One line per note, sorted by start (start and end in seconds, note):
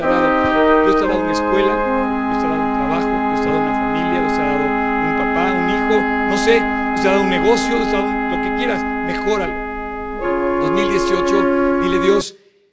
0.00 0.52 C4
0.00 1.80 D#4
0.00 1.02 G4
0.00 1.03 D#5
0.53 1.04 D#3
1.03 10.22 G#3
1.03 12.21 G#4
1.03 2.05 C5
1.82 10.20 C4
2.06 4.09 G#4
4.09 10.19 D#5
10.19 11.20 C#3
10.19 12.21 F4
10.19 12.21 C#5
11.20 12.21 C#4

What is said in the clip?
ha dado. Dios te ha dado una escuela, Dios te ha dado un trabajo, Dios te ha dado una familia, Dios te ha dado un papá, un hijo, no sé, Dios te ha dado un negocio, Dios te ha dado un- lo que quieras, mejóralo. 2018, dile Dios,